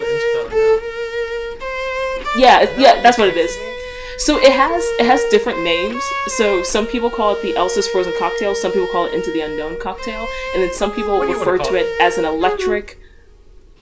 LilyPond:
\new Staff \with { instrumentName = "viola" } { \time 4/4 \tempo 4 = 150 ais'4~ ais'16 a'8. ais'2 | c''4. d''8 b'2~ | b'2~ b'8. c''4 ais'16~ | ais'4.~ ais'16 c''4 cis''4 c''16~ |
c''8. ais'2.~ ais'16~ | ais'1~ | ais'4 c''2 gis'4~ | gis'4 ais'2 gis'8 fis'8 | }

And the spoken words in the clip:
called Into the Unknown. Yeah, Isn't that yeah, that's what it is. me? So it has it has different names. So some people call it the Elsa's Frozen Cocktail. Some people call it Into the Unknown Cocktail, and then some people What do you wanna refer to it? it as an electric